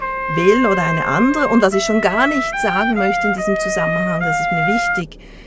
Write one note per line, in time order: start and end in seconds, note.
0.00 1.67 C5
1.71 2.52 E5
2.52 2.94 G5
2.95 3.37 F5
3.37 4.20 D#5
4.20 5.02 F5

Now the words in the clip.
wählen oder eine andere. Und was ich schon gar nicht sagen möchte in diesem Zusammenhang, das ist mir wichtig,